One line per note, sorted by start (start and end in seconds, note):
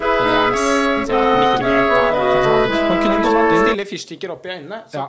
0.00 0.23 E4
0.00 1.06 G#4
0.00 0.53 B4
0.00 1.07 E5
0.23 0.50 D#4
0.53 1.07 C#4
0.53 1.06 C#5
1.06 1.60 C4
1.06 1.59 A4
1.06 1.60 D#5
1.06 1.62 F#5
1.60 1.87 C#4
1.60 2.13 G#4
1.60 2.13 C#5
1.60 2.14 E5
1.88 2.41 B3
2.13 2.67 F#4
2.13 3.20 B4
2.13 2.67 D#5
2.43 2.68 A3
2.67 3.21 G#3
2.67 3.74 E4
2.67 3.24 E5
3.21 3.74 A3
3.21 3.74 A4
3.21 3.74 C#5